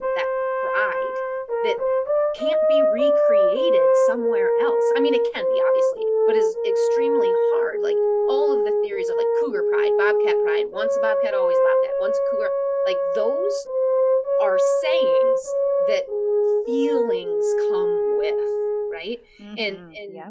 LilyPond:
\new Staff \with { instrumentName = "horn" } { \time 4/4 \tempo 4 = 101 c''2~ c''8 ais'8 c''8 d''8 | dis''4 d''4 c''4 ais'4~ | ais'4 c''4 a'4 ais'4~ | ais'4 gis'2 ais'4 |
gis'2 cis''4 c''4 | cis''2. c''4 | cis''4 c''4 cis''4 gis'4 | ais'4 gis'2. | }